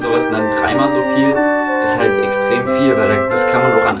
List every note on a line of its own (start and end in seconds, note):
0.00 0.70 D#4
0.00 1.32 G4
0.00 0.35 A#4
0.00 0.33 G5
0.35 0.68 C5
0.35 0.69 A5
0.70 0.99 D4
0.70 1.67 D5
0.70 1.35 A#5
0.99 1.31 C4
1.34 1.97 D4
1.34 1.97 F#4
1.34 1.98 A5
1.67 2.00 C5
1.97 2.63 G3
1.97 3.28 G4
1.97 2.64 B4
1.97 2.63 G5
2.64 3.29 C4
2.64 3.91 C5
2.64 3.30 E5
3.29 3.62 B3
3.29 3.91 A4
3.29 3.91 F5
3.62 3.91 A3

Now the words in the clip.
sowas und dann dreimal so viel ist halt extrem viel, weil das kann man auch an